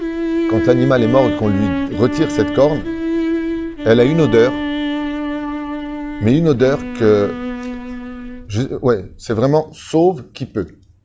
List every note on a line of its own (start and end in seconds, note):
0.00 0.94 E4
0.95 1.42 D4
1.44 1.90 C#4
1.91 2.84 D4
2.84 3.76 E4
3.76 6.58 D4
6.58 8.45 B3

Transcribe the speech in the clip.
quand l'animal est mort et qu'on lui retire cette corne, elle a une odeur, mais une odeur que, c'est vraiment sauve qui peut.